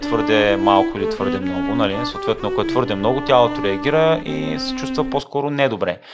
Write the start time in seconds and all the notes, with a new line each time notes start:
0.01 D4
0.47 E4
0.96 A3
1.17 B3
1.41 C#4
1.90 D4
2.12 G4
2.39 F#4
2.61 E4
2.83 D4
4.25 C4